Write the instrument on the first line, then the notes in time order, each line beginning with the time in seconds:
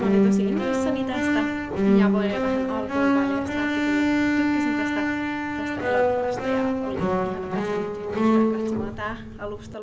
double bass
0.00 G3
0.58 C4
1.12 D4
1.75 G3
2.31 C4
2.88 C#4
3.46 D4
5.80 B3
6.38 C4
6.99 F#3
7.56 G#3
8.15 A3